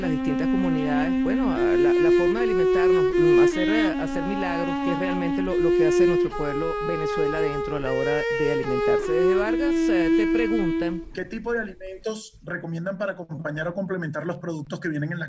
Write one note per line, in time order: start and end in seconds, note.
0.00 1.56 C4
1.56 2.35 F4
2.35 3.12 F#4
3.12 3.51 F4
3.52 3.91 D#4
3.91 5.49 C#4
5.49 6.28 F4
6.31 7.85 G#4
7.85 8.64 A#4
8.64 9.03 G#4
9.04 9.44 F#4
9.46 11.03 E4